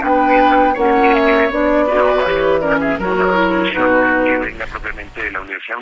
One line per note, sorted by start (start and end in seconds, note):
0.00 0.76 B3
0.00 0.74 D4
0.00 0.74 B4
0.00 0.77 G5
0.74 1.50 A#3
0.74 1.51 C#4
0.74 1.85 C#5
0.74 1.14 F#5
1.14 1.51 E5
1.50 2.24 B3
1.50 1.87 D4
1.50 2.21 D5
1.86 2.24 F#4
1.86 2.60 B4
2.21 2.98 E3
2.21 2.61 G4
2.21 2.58 C#5
2.59 2.98 C#4
2.59 2.79 A#4
2.59 2.78 D5
2.80 2.98 G#4
2.80 3.00 E5
2.98 3.72 F#3
2.98 3.32 F#4
2.98 3.72 A#4
2.98 3.73 C#5
3.32 3.69 E4
3.71 4.48 B2
3.71 4.45 D#4
3.71 4.48 F#4
3.71 4.47 B4